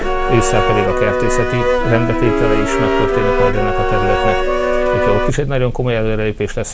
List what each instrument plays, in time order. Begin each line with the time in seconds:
0.00 cello A#3, clarinet F#4, violin C#5, flute F#5
0.87 cello B3, violin B4, flute D#5
1.80 clarinet E4, flute E5
2.23 cello C#4, violin G#4
2.65 clarinet G4, violin A#4
3.08 cello B3, violin B4
3.53 cello A#3, clarinet F#4, violin C#5, flute F#5
4.43 cello B3, flute D5
4.84 violin B4